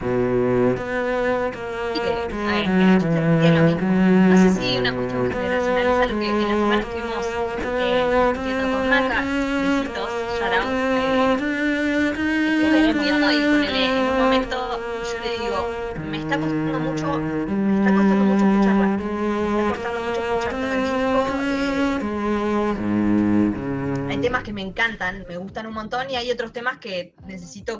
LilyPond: \new Staff \with { instrumentName = "cello" } { \time 4/4 \tempo 4 = 79 b,4 b4 ais4 gis8 fis8 | e4 fis4 b,4 b4 | gis4 ais4 b4 c'4 | cis'4 ais4 c'4 d'4 |
dis'4 d'4 c'4 ais4~ | ais4 dis2 g4~ | g4 gis4 ais4 c'4 | cis'4 gis4 gis,4 cis4 | }